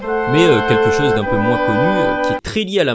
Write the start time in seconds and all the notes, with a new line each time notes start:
0.00 A3 A4 C5 F#5
1.19 B3 D4 B4 G5